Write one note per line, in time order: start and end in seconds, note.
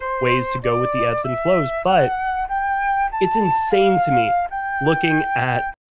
0.00 0.61 C5
0.62 1.23 D5
1.23 1.85 E5
1.86 2.47 F#5
2.48 3.10 G5
3.11 3.70 A5
3.70 4.48 F5
4.50 5.74 G5